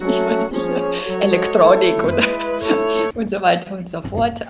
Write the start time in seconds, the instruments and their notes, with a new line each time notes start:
0.00 bassoon F#3, horn A3 C#4, violin F#4
0.50 bassoon F3, horn C#4 G#4, violin C#5
1.03 bassoon F#3, horn F#4 A4
1.29 bassoon G#3
1.54 bassoon A3, horn E4
2.08 bassoon G#3, horn B4, violin B4
2.58 bassoon A3, horn A4, violin C#5